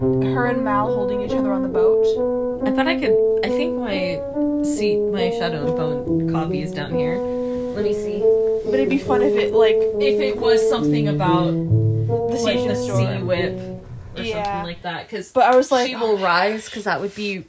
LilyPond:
\new Staff \with { instrumentName = "tuba" } { \time 4/4 \tempo 4 = 139 c4 c'4 b4 c'4 | a4 b4 c'4 a4 | b4 cis'4 d'4 gis4 | ais4 b4 e4 fis4 |
b2 gis4 a4 | gis8 fis8 gis4 a4 gis4 | a4 d4 e4 a,4 | ais4 b4 b,4 fis4 | }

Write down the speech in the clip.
her and Mal holding each other on the boat. i bet i could i think my seat my shadow and bone copy is down here let me see But it'd be fun if it like if it was something about the like the Storm. sea whip or Yeah. something like that because But I was like, she will rise because that would be